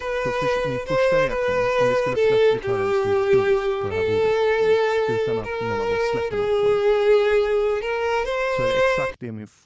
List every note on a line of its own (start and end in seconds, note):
0.00 0.85 B4
0.86 1.29 C5
1.29 2.14 B4
2.14 2.58 A4
2.62 3.90 G4
3.90 5.42 A4
5.44 6.30 A#4
6.30 7.81 G#4
7.81 8.25 A#4
8.25 9.12 C5